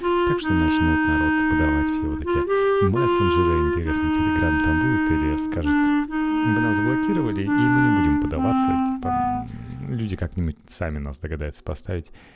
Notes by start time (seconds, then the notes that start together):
0.00 F4
0.40 D#4
2.23 F4
2.46 G4
2.92 F4
3.83 D#4
5.61 D4
6.07 D#4
7.42 D4
8.32 C4
8.99 B3